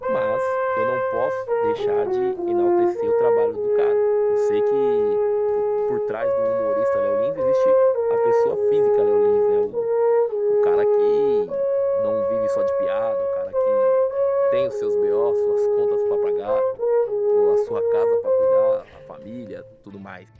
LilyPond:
\new Staff \with { instrumentName = "horn" } { \time 4/4 \tempo 4 = 102 c''2~ c''8 ais'8 gis'8 fis'8 | f'4 ais'4 gis'2~ | gis'2~ gis'8 cis''4.~ | cis''8 c''4 ais'4 gis'4.~ |
gis'8 ais'4 gis'2 cis''8~ | cis''2. c''4 | cis''4 gis'2. | c''8 ais'8 gis'4 ais'4 c''4 | }